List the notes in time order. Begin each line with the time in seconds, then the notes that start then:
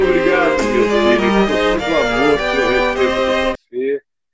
0.00 C4 D#4 G4 C5
0.29 A#3
0.60 G#3 G#4
0.88 F4 D5
1.16 G3 G4 A#4 D#5
1.47 D#4 G#4 C5
1.78 A#3 A#4 D5 F5
2.11 G#4
2.36 B3 G4 G5
2.95 C4 C5 D#5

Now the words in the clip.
obrigado, meu filho, por todo o amor que eu recebo de você